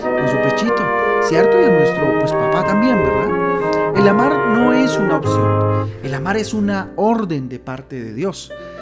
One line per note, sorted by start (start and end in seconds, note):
0.00 0.68 B3
0.00 0.65 D#4
0.00 0.30 F#4
0.00 0.64 D#5
0.30 0.63 G#4
0.64 0.99 A#3
0.64 1.32 F4
0.64 1.96 A#4
0.64 1.30 D5
0.99 1.32 G#3
1.31 1.65 G3
1.31 1.95 A#3
1.31 2.29 D#5
1.66 1.98 F3
1.95 2.63 D#3
1.95 3.26 D#4
1.95 2.29 G#4
2.29 2.61 G4
2.29 2.62 C#5
2.61 2.94 G#3
2.61 4.89 G#4
2.61 3.27 C5
2.94 3.26 G3
3.26 3.59 F3
3.26 3.60 C#4
3.26 3.60 C#5
3.59 3.92 D#3
3.59 3.93 D#4
3.59 3.93 C5
3.94 4.60 C#3
3.94 4.58 F4
3.94 5.23 A#4
4.58 5.23 D#3
4.58 5.05 D#4
4.90 5.22 G4
5.05 5.21 C#4
5.23 5.88 G#2
5.23 5.88 C4
5.23 5.88 D#4
5.23 5.88 G#4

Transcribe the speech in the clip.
en su pechito, ¿cierto? Y a nuestro, pues papá también, ¿verdad? El amar no es una opción, el amar es una orden de parte de Dios.